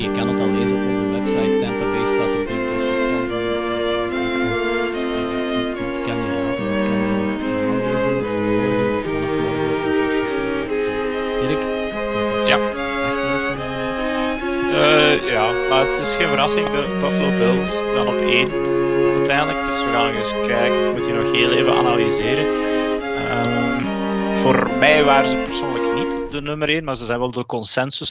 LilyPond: <<
  \new Staff \with { instrumentName = "violin" } { \time 4/4 \tempo 4 = 73 g'4. a'8 ais'4 c''4 | d''4 f''4 dis''4 cis''4~ | cis''4 c''4 b'4 ais'4~ | ais'4 gis'8 dis''2 f''8 |
fis''8 gis''2 fis''4 f''8 | dis''2~ dis''8 cis''4 f''8~ | f''8 dis''4 cis''4. dis''4 | f''4 dis''4 f''4 ais'4 | }
  \new Staff \with { instrumentName = "violin" } { \time 4/4 d'2 g'4 f'4~ | f'1 | dis'4. gis'4. g'4~ | g'4 gis'4. c''4 cis''8~ |
cis''8 dis''4 cis''2~ cis''8~ | cis''4. c''4 gis'4 cis''8~ | cis''8 c''4 gis'2~ gis'8~ | gis'4 ais'4 c''4 f'4 | }
  \new Staff \with { instrumentName = "viola" } { \time 4/4 ais4. c'8 d'4 c'4 | ais4 c'8 ais8 c'4 cis'4 | ais4 c'8 cis'8 dis'2~ | dis'2~ dis'8 gis'4.~ |
gis'4 dis'8 f'4 fis'4 gis'8~ | gis'8 ais'4 gis'8 fis'8 f'4 gis'8~ | gis'4 fis'8 f'4. dis'4 | cis'2 c'4 cis'4 | }
  \new Staff \with { instrumentName = "cello" } { \time 4/4 g2. a4 | ais4 a2 ais4 | g4 gis4 gis,4 dis4 | dis'8 cis'8 c'4. gis4 cis'8~ |
cis'8 c'4 cis'8 c'8 ais4 gis8~ | gis8 fis4 gis4 cis4 cis'8~ | cis'8 gis4 cis4. c'4 | cis'4 g4 a4 ais4 | }
>>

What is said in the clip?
Je kan het al lezen op onze website. Tampa Bay staat op 3. Dus je kan de nummer 1 eigenlijk ook al... Uh, ja, die, die, die kan je raden. Dat kan je nog nalezen. Morgen of vanaf morgen. Dat wordt geschreven nog door Dirk. Dus dat wordt nachtwerk voor jou, Dirk. Uh, ja, maar het is geen verrassing. De Buffalo Bills dan op één ja. uiteindelijk. Dus we gaan nog eens kijken. Ik moet die nog heel even analyseren. Um, voor mij waren ze persoonlijk niet de nummer één, maar ze zijn wel de consensus